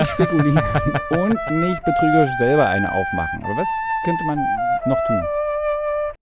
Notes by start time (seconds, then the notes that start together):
0.00 D5
1.34 E5
1.82 F5
2.25 G5
3.43 A5
4.35 G5
4.57 F5
4.80 E5
5.21 D5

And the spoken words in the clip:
nicht spekulieren und nicht betrügerisch selber eine aufmachen. Aber was könnte man noch tun?